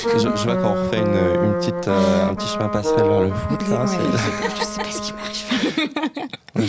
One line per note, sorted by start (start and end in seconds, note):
0.03 0.23 A#3
0.23 0.46 G#3
0.46 0.93 F#3
0.94 1.86 F3
1.86 2.33 G3
2.36 2.82 G#3
2.82 3.28 D#3
3.28 5.62 G#3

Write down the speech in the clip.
Je, vois qu'on refait une, une petite, un petit chemin passerelle vers le foot. Là, je, sais, sais pas ce qui m'arrive.